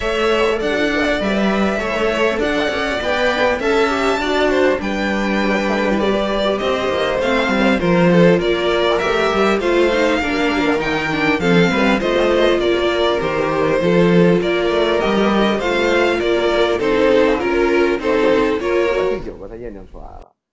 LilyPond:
<<
  \new Staff \with { instrumentName = "violin" } { \time 4/4 \tempo 4 = 100 e''4 fis''4 e''2 | fis''4 g''4 a''2 | g''2 d''4 dis''4 | f''4 c''4 d''4 e''4 |
f''2 g''4 f''4 | dis''4 d''4 c''2 | d''4 dis''4 f''4 d''4 | c''4 ais'4 c''4 cis''4 | }
  \new Staff \with { instrumentName = "violin" } { \time 4/4 cis''4 d''2 cis''4 | d''2 e''4 d''8 c''8 | b'2. c''4~ | c''4 ais'8 a'8 ais'2 |
c''4 ais'2 a'8 b'8 | c''4 ais'2 a'4 | ais'2 c''4 ais'4 | a'4 ais'4 a'4 ais'4 | }
  \new Staff \with { instrumentName = "viola" } { \time 4/4 a'2 b'4 a'4~ | a'4 b'4 a'8 g'8 fis'4 | d'2 g'2 | c'4 f'2 g'4 |
f'8 dis'8 d'4 dis'8 d'8 c'4 | f'2 g'4 f'4~ | f'4 g'4 f'2 | dis'4 f'4 dis'4 f'8 fis'8 | }
  \new Staff \with { instrumentName = "cello" } { \time 4/4 a4 d'4 g4 a4 | d'8 cis'8 b4 cis'4 d'4 | g2. c'8 ais8 | a8 g8 f4 ais4 a8 g8 |
a4 ais4 dis4 f8 g8 | a4 ais4 dis4 f4 | ais8 a8 g4 a4 ais4 | c'4 cis'4 c'4 ais4 | }
>>